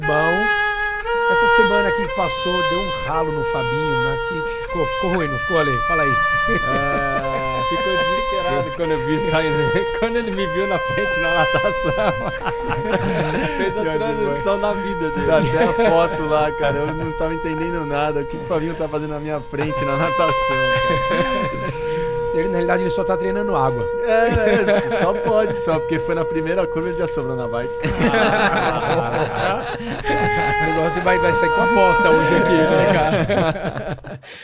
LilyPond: \new Staff \with { instrumentName = "oboe" } { \time 4/4 \tempo 4 = 58 gis'4 ais'4 c''4 ais'4~ | ais'8 c''8 d''2 c''4~ | c''8 ais'4. c''2 | ais'1~ |
ais'2. c''4~ | c''4 ais'2.~ | ais'1~ | ais'4 gis'4 ais'2 | }